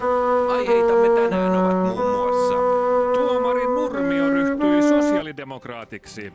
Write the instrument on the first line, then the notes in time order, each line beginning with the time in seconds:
bassoon
0.00 B3
0.66 A#3
1.30 F#3
1.94 B3
3.91 C#4
4.58 D4